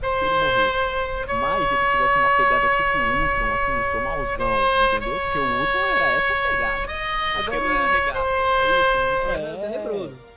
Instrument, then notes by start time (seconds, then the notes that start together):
oboe
0.02 C5
1.27 C#5
4.39 C5
5.00 C#5
6.87 D#5
7.50 C#5
8.14 C5